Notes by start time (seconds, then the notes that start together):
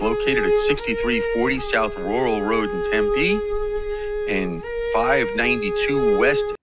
0.00 G#4
0.78 A#4
1.57 G#4
4.63 A#4
5.41 G#4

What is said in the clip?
located at 6340 South Rural Road in Tempe and 592 West